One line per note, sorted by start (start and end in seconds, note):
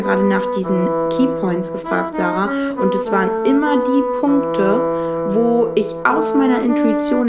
0.00 0.61 B3
0.62 1.82 E3
1.82 2.12 E4
2.12 2.42 D#4
2.43 2.74 C#4
2.75 3.04 B3
3.04 3.62 A3
3.62 4.23 B3
4.25 6.07 E3
6.07 6.66 A3
6.66 7.25 D4